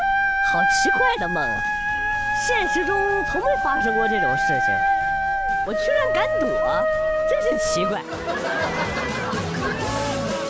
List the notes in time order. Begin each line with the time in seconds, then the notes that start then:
0.00 G5
1.15 G#5
3.42 G5
5.69 D#5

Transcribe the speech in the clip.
好奇怪的梦啊！现实中从没发生过这种事情，我居然敢躲，真是奇怪。